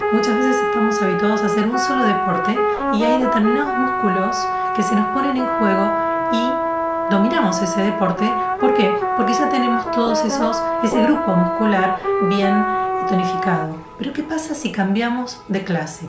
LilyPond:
\new Staff \with { instrumentName = "trombone" } { \time 4/4 \tempo 4 = 140 gis'1 | fis'2 gis'8 cis'8 dis'8 e'8 | gis'8 fis'2.~ fis'8~ | fis'8 e'2.~ e'8~ |
e'2. fis'4 | gis'4 fis'2 e'8 dis'8 | cis'16 dis'16 e'4 dis'8 e'4. fis'8 | g'4 fis'2. | }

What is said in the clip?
Muchas veces estamos habituados a hacer un solo deporte y hay determinados músculos que se nos ponen en juego y dominamos ese deporte. ¿Por qué? Porque ya tenemos todos esos, ese grupo muscular bien tonificado. Pero ¿qué pasa si cambiamos de clase?